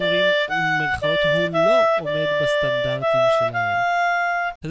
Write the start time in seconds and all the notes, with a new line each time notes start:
0.00 D5
0.48 F#5
1.01 D5
1.52 E5
2.04 D5
3.00 E5
3.52 F5